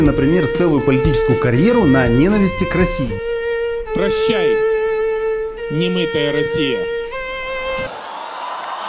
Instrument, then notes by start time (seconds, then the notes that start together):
viola
0.00 A#4
0.77 A4
1.52 A#4
2.30 C5
3.09 A#4
3.85 A4
5.57 A#4
7.11 C5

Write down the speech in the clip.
например, целую политическую карьеру на ненависти к России. Прощай, немытая Россия.